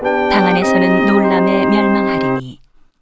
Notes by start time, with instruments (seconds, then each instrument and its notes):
0.00 tuba B3, trombone D4, horn G4, trumpet G5
0.60 tuba C4, trombone D#4, trumpet D#5
1.23 trumpet C5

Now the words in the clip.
방 안에서는 놀람에 멸망하리니